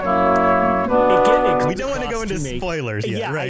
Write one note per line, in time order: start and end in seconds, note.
0.00 0.87 F#2
0.00 0.88 A#3
0.00 0.88 E4
0.00 0.87 C#5
0.87 1.74 B2
0.87 1.75 B3
0.87 1.75 D4
0.87 1.74 B4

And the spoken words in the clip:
It get it comes We don't wanna go into me- spoilers yet, yeah, right?